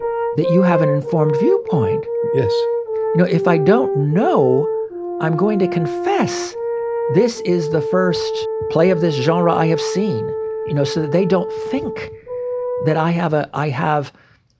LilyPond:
\new Staff \with { instrumentName = "horn" } { \time 4/4 \tempo 4 = 147 ais'4 c''4. ais'4. | a'4 ais'2 a'4 | g'2 a'2 | f'1 |
ais'2 a'2~ | a'1~ | a'1~ | a'2 b'2 | }